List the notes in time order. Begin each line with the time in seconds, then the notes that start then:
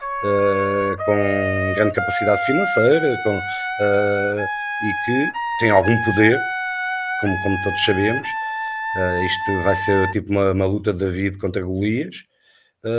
0.00 C#5
0.98 D#5
1.96 F5
2.90 F#5
4.36 G#5
5.33 A#5
5.82 G#5
6.30 F#5
7.25 G#5
8.22 A5